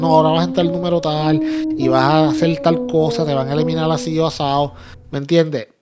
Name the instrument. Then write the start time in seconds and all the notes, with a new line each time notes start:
tuba
0.00 C4
0.61 C#4
1.16 D#4
1.80 E4
2.08 D#4
2.39 C#4
2.67 B3
2.97 A#3
3.55 B3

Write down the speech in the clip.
no, ahora vas a entrar al número tal, y vas a hacer tal cosa, te van a eliminar así o asado, ¿me entiendes?